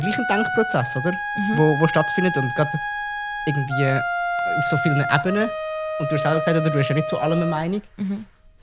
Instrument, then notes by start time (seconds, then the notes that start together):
clarinet
0.00 F#5
0.77 G#5
3.69 F5
5.25 D#5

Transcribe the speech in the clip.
gleich ein Denkprozess, oder? Mhm. Wo, wo stattfindet und gerade irgendwie auf so vielen Ebenen. Und du hast selber gesagt, oder, du hast ja nicht zu allem eine Meinung. Mhm.